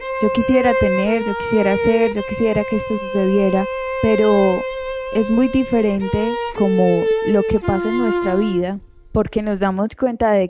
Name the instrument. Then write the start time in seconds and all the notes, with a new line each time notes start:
violin
0.00 C5
1.05 A#4
2.15 C5
6.00 A#4
6.56 A4
7.61 F4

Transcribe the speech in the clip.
yo quisiera tener, yo quisiera hacer, yo quisiera que esto sucediera, pero es muy diferente como lo que pasa en nuestra vida, porque nos damos cuenta de